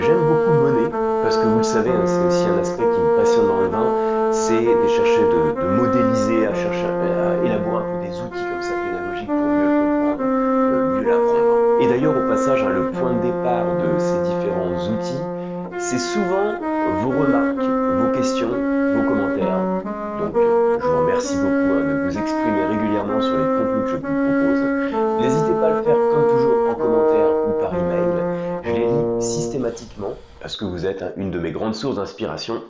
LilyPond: \new Staff \with { instrumentName = "bassoon" } { \time 4/4 \tempo 4 = 65 ais4 a4 f4 ais4 | a4 ais4 c'4 f4~ | f4 f'4 d'4 c'4 | ais4 c'4 f2~ |
f4 f'4 dis'8 cis'8 c'4 | cis'4 fis8 gis8 ais8 b8 cis'4 | dis'4 c'4 cis'4 a4 | ais4 dis4 f4 ais,4 | }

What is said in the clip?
j'aime beaucoup mener. Parce que vous le savez, hein, c'est aussi un aspect qui me passionne dans le vin, c'est de chercher de, modéliser, à chercher à élaborer un peu des outils comme ça pédagogiques pour mieux le comprendre, euh, mieux l'apprendre. Et d'ailleurs, au passage, hein, le point de départ de ces différents outils, c'est souvent vos remarques, vos questions, vos commentaires, donc, je vous remercie beaucoup hein, de vous exprimer régulièrement sur les contenus que je vous propose. N'hésitez pas à le faire comme toujours en commentaire ou par email. Je les lis systématiquement parce que vous êtes hein, une de mes grandes sources d'inspiration